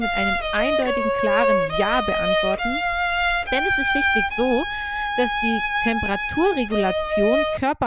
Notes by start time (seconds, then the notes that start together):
0.00 F5
0.41 D#5
0.85 C#5
1.69 D#5
2.58 F5
3.46 G5
4.30 G#5
6.71 D#5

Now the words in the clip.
mit einem eindeutigen, klaren Ja beantworten. Denn es ist schlichtweg so, dass die Temperaturregulation Körper